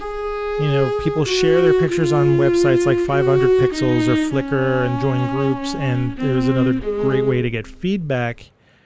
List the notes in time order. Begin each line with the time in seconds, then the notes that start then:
0.00 G#4
1.26 F#4
1.88 F4
3.08 F#4
3.71 D#4
4.30 C#4
6.17 C4
6.82 G#3